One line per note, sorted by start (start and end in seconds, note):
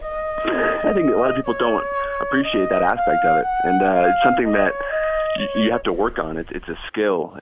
0.00 1.44 D#5
1.44 2.42 C#5
2.42 2.91 D#5
2.95 3.42 F5
3.42 3.91 F#5
3.92 4.41 F5
4.43 4.67 D#5
4.67 4.90 C#5
4.90 5.37 D#5
5.37 5.86 C#5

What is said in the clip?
I think a lot of people don't appreciate that aspect of it, and uh, it's something that you have to work on. It's it's a skill.